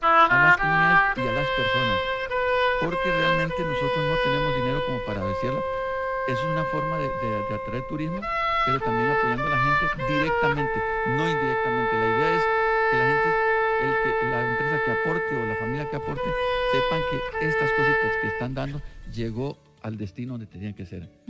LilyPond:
\new Staff \with { instrumentName = "oboe" } { \time 4/4 \tempo 4 = 104 e'8 f'8 g'4 c''2 | b'4 c''4 b'2~ | b'4 c''2.~ | c''2~ c''16 e''4 a'8.~ |
a'16 d''4 c''8 ais'8 a'4.~ a'16~ | a'1~ | a'1 | b'2 a'2 | }